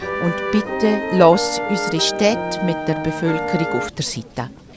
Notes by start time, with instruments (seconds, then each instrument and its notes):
0.00 tuba G3, trombone G4, horn B4, trumpet D5
0.65 tuba C4, trombone D#4, horn G4, trumpet D#5
0.99 horn A4
1.29 tuba A#3, trombone D4, horn A#4, trumpet F5
1.63 tuba G#3
1.93 tuba G3, trombone D#4, trumpet G5
2.32 tuba F3
2.59 tuba D#3
3.23 tuba A#3, trombone D4, trumpet F5
3.59 horn G#4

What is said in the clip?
und bitte lass unsere Städte mit der Bevölkerung auf der Seite.